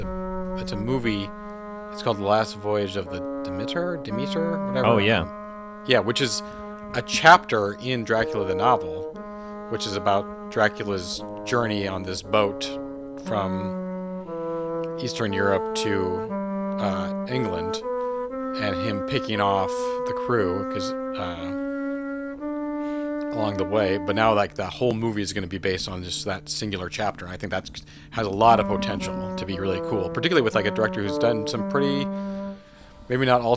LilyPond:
\new Staff \with { instrumentName = "bassoon" } { \time 4/4 \tempo 4 = 59 fis4 gis2 cis4 | g4 gis2. | dis4 gis2 gis,4 | cis4 fis4 e4 a4 |
g4 a8 b8 c'4 b4 | c'4 cis'4 d'2 | d1 | g8 fis8 e4 fis8 d8 g4 | }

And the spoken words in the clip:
a it's a movie. It's called The Last Voyage of the Demeter, Demeter, whatever. Oh, yeah. Um, yeah, which is a chapter in Dracula the novel, which is about Dracula's journey on this boat from Eastern Europe to uh, England, and him picking off the crew because uh, along the way. But now, like that whole movie is going to be based on just that singular chapter. And I think that has a lot of potential to be really cool, particularly with like a director who's done some pretty, maybe not all